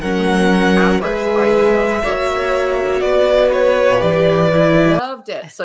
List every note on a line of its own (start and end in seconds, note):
0.00 1.02 F#3
0.00 1.01 C#4
0.00 1.00 A#4
0.00 1.00 F#5
1.00 2.03 G#3
1.00 2.01 G#4
1.00 2.00 B4
1.00 3.00 E5
2.02 3.01 A#3
2.02 3.99 F#4
2.02 3.03 C#5
3.00 4.01 B3
3.00 4.99 B4
3.00 3.50 D5
3.52 4.01 C#5
3.99 4.99 E3
3.99 4.49 G4
3.99 4.99 D5
4.52 4.99 E4